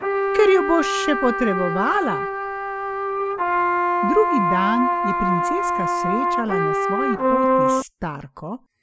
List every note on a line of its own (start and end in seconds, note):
0.01 3.38 G4
3.38 6.45 F4
6.49 7.17 G4
7.17 7.82 C4